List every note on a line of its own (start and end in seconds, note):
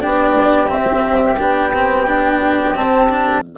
0.00 0.70 B3
0.00 0.67 D4
0.00 3.41 G4
0.00 0.69 D5
0.67 1.35 C4
0.67 1.38 C4
0.67 1.39 E5
1.38 2.75 B3
1.38 1.72 D4
1.38 2.76 G5
1.73 2.06 C4
2.06 2.74 D4
2.74 3.08 C4
2.74 3.41 C4
2.74 3.41 A5
3.09 3.41 D4